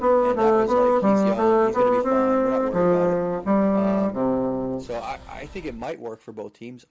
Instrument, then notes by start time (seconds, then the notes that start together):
bassoon
0.00 B3
0.35 A3
0.66 B3
1.01 G3
1.36 A3
1.73 B3
2.03 C4
2.73 F3
3.45 G3
4.12 C3